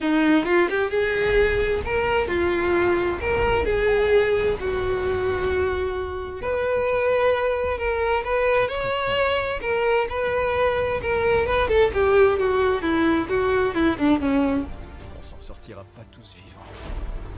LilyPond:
\new Staff \with { instrumentName = "violin" } { \time 4/4 \tempo 4 = 131 dis'4 f'8 g'8 gis'2 | ais'4 f'2 ais'4 | gis'2 fis'2~ | fis'2 b'2~ |
b'4 ais'4 b'4 cis''4~ | cis''4 ais'4 b'2 | ais'4 b'8 a'8 g'4 fis'4 | e'4 fis'4 e'8 d'8 cis'4 | }